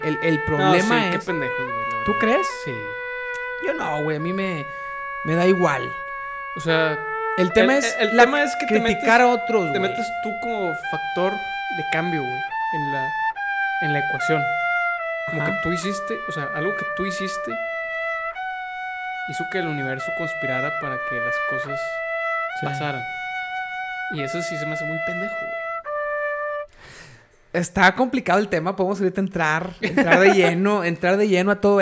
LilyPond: \new Staff \with { instrumentName = "trumpet" } { \time 4/4 \tempo 4 = 72 a'4. b'8 cis''4 b'4~ | b'4 cis''2. | a'4 e''4 f''2~ | f''4 g''2 a''4 |
g''4 f''4 e''4 d''4~ | d''4 e''4 fis''2 | e''4 d''4 e''4 fis''4~ | fis''4 e''2 d''4 | }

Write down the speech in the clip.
el- el No, problema sí, qué es... pendejos, güey, la verdad. ¿Tú crees? Sí. Yo no, güey, a mí me, me da igual. O sea, El tema El- es, el la- tema es que te criticar metes- a otros, te güey. metes tú como factor de cambio, güey, en la, en la ecuación. Como Ajá. que tú hiciste, o sea, algo que tú hiciste hizo que el universo conspirara para que las cosas Sí. pasaran. Y eso sí se me hace muy pendejo, güey. Está complicado el tema, podemos ahorita entrar, entrar de lleno, entrar de lleno a todo